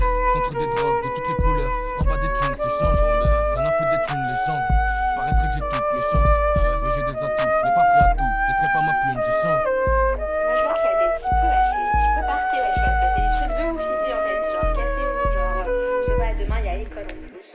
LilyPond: \new Staff \with { instrumentName = "flute" } { \time 4/4 \tempo 4 = 118 b'4 ais'4 b'2 | cis''4 d''2 e''4 | fis''2. d''4~ | d''2 dis''4 f''4 |
g''2 dis''4 c''4 | dis''4 e''4 fis''4 gis''4 | fis''2~ fis''8 e''8 dis''4~ | dis''4 cis''4.~ cis''16 b'4~ b'16 | }